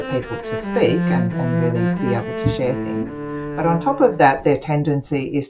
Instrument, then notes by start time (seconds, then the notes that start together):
cello
0.00 C4
0.23 A#3
0.43 A3
0.63 G3
0.87 F3
1.32 E3
1.75 F3
1.96 G3
2.19 A3
2.63 A2
3.06 D3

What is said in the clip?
people to speak and, and really be able to share things. But on top of that, their tendency is